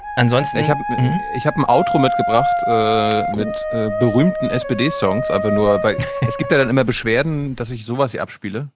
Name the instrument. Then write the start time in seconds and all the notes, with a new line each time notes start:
flute
0.00 G#5
1.66 F5
3.36 D#5
4.62 C#5
5.04 D#5
5.89 C#5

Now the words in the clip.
Ansonsten. Ich habe mhm. ich hab ein Outro mitgebracht äh, mit äh, berühmten SPD-Songs, einfach nur, weil es gibt ja dann immer Beschwerden, dass ich sowas hier abspiele.